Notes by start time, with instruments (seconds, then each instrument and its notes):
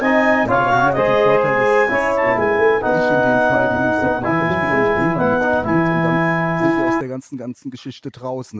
0.00 tuba C4, trombone D#4, saxophone D#5, clarinet G#5
0.47 tuba C#4, trombone F4, saxophone C#5, clarinet F5
0.71 trombone F#4
0.92 tuba G#3, trombone G#4, saxophone C5, clarinet D#5
1.42 clarinet G#5
1.88 tuba C#4, trombone E4, saxophone C#5
2.16 clarinet A5
2.36 tuba G#3, saxophone B4, clarinet G#5
2.57 tuba A3
2.81 tuba B3, trombone D#4, clarinet F#5
3.51 tuba C#4
3.74 tuba D#4
4.02 tuba B3
4.22 tuba E3, trombone E4, clarinet G#5
4.48 tuba F#3
4.71 tuba G#3
4.96 tuba E3
5.17 tuba B3, clarinet F#5
5.41 trombone D#4
5.63 tuba E3, trombone E4, clarinet G#5
6.60 tuba E4